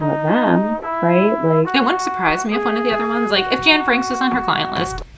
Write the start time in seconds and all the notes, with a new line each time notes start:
0.00 D#4
0.82 E4
1.65 F#4
2.51 G#4
3.34 F#4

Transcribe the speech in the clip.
one of them, right? Like, It wouldn't surprise me if one of the other ones, like if Jan Franks was on her client list,